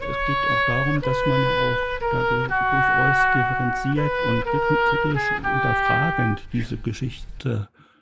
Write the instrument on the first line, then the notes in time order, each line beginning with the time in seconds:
oboe
0.00 C#5
1.02 B4
2.01 A#4
2.48 F#4
3.96 B4
4.45 A#4
5.14 G#4
5.43 G4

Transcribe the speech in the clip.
es geht auch darum, dass man ja auch dadurch durchaus differenziert und krit- kritisch und hinterfragend diese Geschichte